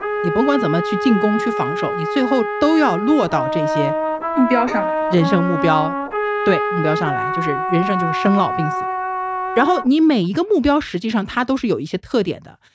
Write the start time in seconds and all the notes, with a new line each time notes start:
0.00 G#4
3.29 D#4
4.21 E4
4.69 D#4
5.16 C#4
6.12 G#4
7.05 F#4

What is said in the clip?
你甭管怎么去进攻去防守，你最后都要落到这些目标上来，人生目标，对目标上来，就是人生就是生老病死。然后你每一个目标实际上它都是有一些特点的，